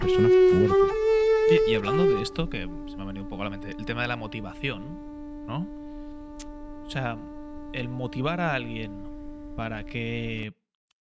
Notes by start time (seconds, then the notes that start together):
0.01 F#4
0.68 G4
0.90 A4
1.84 G4
2.27 D4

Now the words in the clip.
persona fuerte. Oye, y hablando de esto, que se me ha venido un poco a la mente, el tema de la motivación, ¿no? O sea, el motivar a alguien para que